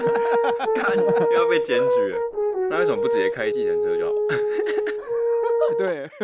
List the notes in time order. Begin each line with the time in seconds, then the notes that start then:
0.00 A#4
0.63 A4
0.83 A#4
1.68 B4
2.11 A#4
2.33 G#4
2.53 F#4
2.72 G#4
2.93 A#4
3.39 G#4
5.06 A#4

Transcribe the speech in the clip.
看要被检举了，那为什么不直接开计程车就好？对，